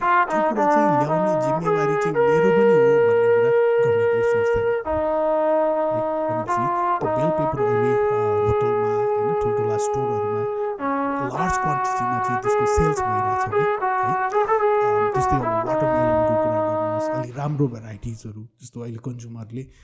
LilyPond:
\new Staff \with { instrumentName = "trombone" } { \time 4/4 \tempo 4 = 111 f'8 dis'8 d'4 dis'4 gis'4 | ais'1~ | ais'4 dis'2. | f'4 dis'4 gis'2~ |
gis'1 | cis'4 fis'2 gis'4 | fis'4 gis'8 fis'4 gis'16 a'16 gis'4 | fis'8 e'8 dis'2. | }